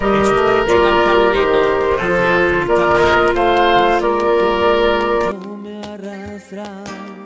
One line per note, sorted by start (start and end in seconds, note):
0.00 0.33 G3
0.00 0.66 G4
0.00 1.98 A#4
0.00 0.65 D#5
0.35 0.67 A3
0.66 1.33 A#3
0.66 1.33 F4
0.66 1.33 D5
1.33 1.99 D#3
1.33 2.00 G4
1.33 2.67 C5
1.98 2.65 F3
1.98 5.32 F4
1.98 2.65 A4
2.66 3.33 A#3
2.66 3.35 A#4
2.66 2.97 D5
2.97 3.31 D#5
3.34 4.00 A3
3.34 4.01 C5
3.34 4.01 F5
4.00 5.32 A#3
4.00 5.32 A#4
4.00 5.32 D5